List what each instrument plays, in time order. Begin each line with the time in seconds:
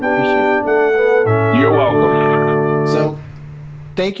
0.00 tuba B3, trombone D4, horn G4, trumpet G5
0.64 tuba A3, horn A4, trumpet F#5
0.94 trombone B3
1.25 tuba A2, trombone C#4, trumpet E5
1.57 horn G4
1.72 trumpet D5
1.87 tuba D3, trombone A3, horn F#4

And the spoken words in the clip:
appreciate it. You're welcome. So thank